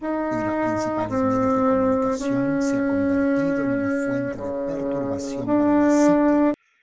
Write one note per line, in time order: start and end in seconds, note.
0.00 1.09 D#4
1.09 2.18 C4
2.18 4.36 C#4
4.36 5.45 C#3
5.45 6.54 D4